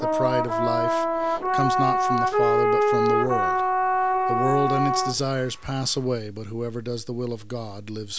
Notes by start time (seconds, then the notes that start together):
0.00 D#4
0.47 E4
1.41 F#4
2.32 G#4
3.29 F#4